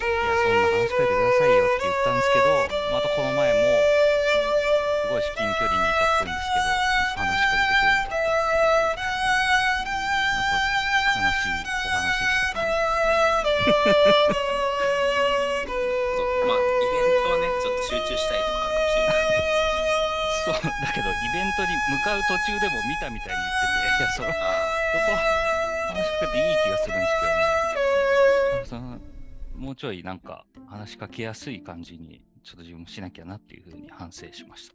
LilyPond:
\new Staff \with { instrumentName = "violin" } { \time 4/4 \tempo 4 = 67 ais'4 b'4 cis''4 d''4~ | d''2 e''4 fis''4 | g''4 e''4 fis''4 g''4~ | g''4 fis''4 e''4 d''4 |
cis''4. b'2~ b'8 | dis''2. gis''4~ | gis''2 fis''4 e''4~ | e''4 dis''4 e''4 cis''4 | }